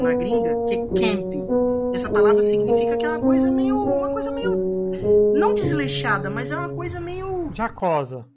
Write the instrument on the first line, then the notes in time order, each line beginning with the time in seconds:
tuba
0.00 B3
0.29 A#3
0.91 F#3
1.48 B3
2.10 G#3
2.67 A#3
3.21 C4
3.84 C#4
4.42 F#3
5.02 G#3
5.63 C#3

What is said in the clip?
na gringa que é camp. Essa palavra significa que é uma coisa meio. Uma coisa meio. Não desleixada, mas é uma coisa meio. Jacosa.